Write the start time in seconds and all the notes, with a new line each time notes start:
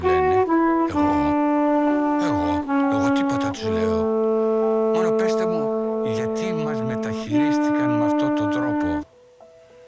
0.02 F#4
0.45 E4
0.91 D4
2.64 C#4
3.54 A3
7.27 D4